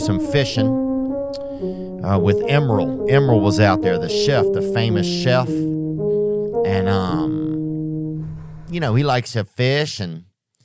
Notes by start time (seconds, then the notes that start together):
0.00 D#4
0.24 C#4
0.55 C4
1.09 C#4
1.59 F#3
2.14 G#3
2.41 A#3
2.70 C4
2.98 G#3
3.27 D#4
3.82 A#3
4.07 G#3
4.36 G3
4.88 F3
5.43 D#3
5.97 G#3
6.53 A#3
7.08 D#3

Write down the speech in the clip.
some fishing. uh, with Emeril. Emeril was out there, the chef, the famous chef, and um, you know he likes to fish and